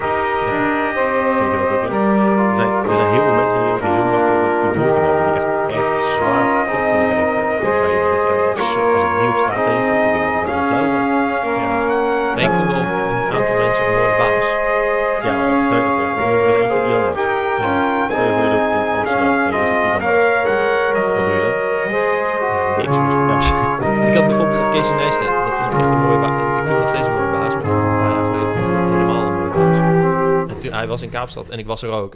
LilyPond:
<<
  \new Staff \with { instrumentName = "trumpet" } { \time 4/4 \tempo 4 = 63 dis''2 d''4 c''4 | ais'2 dis''2~ | dis''4 cis''4 dis''4 f''4~ | f''8 fis''8 gis''4 dis''2 |
f''2 g''4 gis''4 | f''8 dis''8 f''8 fis''8 dis''2 | cis''4 dis''8 cis''8 c''4 ais'4~ | ais'4 gis'2 g'4 | }
  \new Staff \with { instrumentName = "saxophone" } { \time 4/4 ais'4 c''4 ais'4 gis'4 | f'4 g'4 ais'4 gis'8 ais'8 | c''4 ais'4 gis'2 | ais'4 gis'8 ais'8 c''2 |
cis''4. c''8 ais'4 gis'4~ | gis'4 cis''2 c''4 | gis'4 ais'4. gis'4. | g'4 dis'4 f'4 g'4 | }
  \new Staff \with { instrumentName = "trombone" } { \time 4/4 g'2~ g'8 f'8 dis'4 | d'4 dis'4 g'8 f'8 dis'4 | gis'4 f'4 dis'4 cis'4~ | cis'2 gis'2~ |
gis'4 ais'8 gis'8 g'8 f'8 dis'4 | cis'8 f'8 ais'2 gis'8 fis'8 | f'4 dis'4. f'16 fis'16 f'4 | dis'8 cis'8 c'4 cis'4. c'8 | }
  \new Staff \with { instrumentName = "double bass" } { \time 4/4 dis'8 d'8 c'4 g4 gis4 | ais4 dis4 dis'8 cis'8 c'4 | gis4 ais4 c'4 cis'4 | ais4 f8 fis8 gis2 |
cis'4 ais4 dis'8 cis'8 c'4 | cis'8 c'8 ais8 gis8 fis4 gis4 | cis4 g4 gis4 cis4 | dis4 gis,4 f4 e4 | }
>>